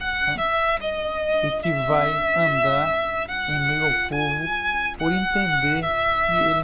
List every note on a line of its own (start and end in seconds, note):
0.00 0.37 F#5
0.37 0.79 E5
0.80 1.62 D#5
1.62 3.27 E5
3.27 4.11 F#5
4.11 4.95 G#5
4.99 5.82 F#5
5.82 6.62 E5